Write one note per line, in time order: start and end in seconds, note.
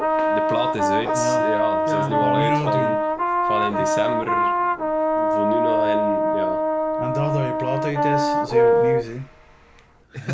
0.00 0.77 D#4
0.77 1.03 D4
1.07 2.09 D#4
2.09 2.63 D4
2.65 3.18 D#4
3.18 3.71 F4
3.72 4.25 D#4
4.26 4.78 F4
4.78 7.94 D#4
7.94 8.47 D4
8.51 9.04 A#3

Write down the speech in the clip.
de plaat is uit. Ja. Ja, ze is nu al uit nou van, doen? van in december. Voor nu nog in, ja. En dag dat je plaat uit is, zie je ook nieuws, hè.